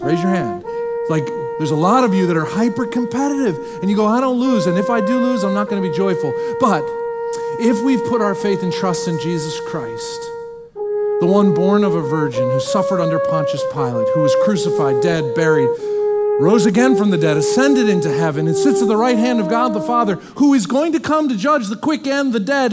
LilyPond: \new Staff \with { instrumentName = "horn" } { \time 4/4 \tempo 4 = 95 f'4 ais'2.~ | ais'2. c''4~ | c''4 ais'2.~ | ais'1~ |
ais'4 gis'2 ais'8 c''8 | cis''4. c''16 ais'16 c''4 gis'4 | ais'4 gis'4. g'8 gis'4~ | gis'4 g'4 dis'2 | }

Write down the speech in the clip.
Raise your hand. It's like, there's a lot of you that are hyper competitive, and you go, I don't lose, and if I do lose, I'm not going to be joyful. But if we've put our faith and trust in Jesus Christ, the one born of a virgin who suffered under Pontius Pilate, who was crucified, dead, buried, rose again from the dead, ascended into heaven, and sits at the right hand of God the Father, who is going to come to judge the quick and the dead